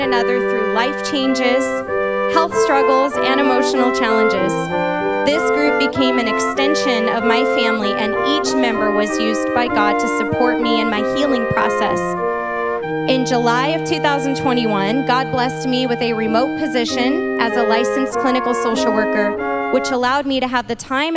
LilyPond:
<<
  \new Staff \with { instrumentName = "trumpet" } { \time 4/4 \tempo 4 = 96 d''2 e''4 d''4 | c''4 d''4 e''8 f''8 g''4~ | g''8 f''4 e''4 d''4 f''8~ | f''8 d''4 dis''2 f''8~ |
f''8 g''8 f''8 dis''2 d''8~ | d''8 g''2.~ g''8~ | g''2. dis''4~ | dis''4 cis''4 dis''4 f''4 | }
  \new Staff \with { instrumentName = "horn" } { \time 4/4 b'2 c''4 b'4 | a'4 g'4. a'8 ais'8 c''8 | b'8 a'4 g'8 a'8 b'4 c''8~ | c''8 g'2 c''4 ais'8~ |
ais'4. c''2 ais'8~ | ais'1~ | ais'2. g'4 | c''4 ais'4 gis'2 | }
  \new Staff \with { instrumentName = "trombone" } { \time 4/4 g'1 | e'8 f'8 e'8 d'8 c'4. d'8~ | d'8 c'8 d'8 e'8 f'8 g'4 c'8~ | c'8 g'8 f'8 dis'8 f'8 g'4 f'8~ |
f'8 dis'8 f'8 g'4 f'4.~ | f'8 dis'2.~ dis'8~ | dis'1 | gis'4 f'4 dis'4 cis'4 | }
  \new Staff \with { instrumentName = "tuba" } { \time 4/4 g2 c'4 g4 | a4 b4 c'8 a8 e8 f8 | g8 a8 b8 c'4 g4 a8~ | a8 b8 ais8 c'8 d'8 dis'4 d'8~ |
d'8 dis'8 d'8 c'8 ais8 gis8 f8 ais8~ | ais8 dis2.~ dis8~ | dis2 dis'4 c'4 | gis4 ais4 c'4 cis'4 | }
>>